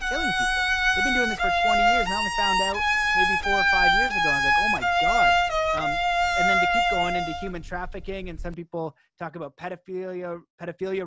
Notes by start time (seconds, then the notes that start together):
0.00 F#5
1.39 F5
2.05 A#5
2.74 G#5
3.42 G5
4.10 G#5
4.81 F5
5.49 D#5
5.80 F5